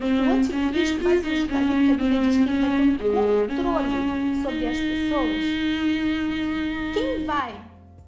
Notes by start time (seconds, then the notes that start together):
0.00 C4
0.52 C#4
0.73 D#4
1.00 F4
1.23 D#4
1.49 C#4
1.98 C4
2.47 C#4
3.00 G#3
3.48 C#4
4.47 D#4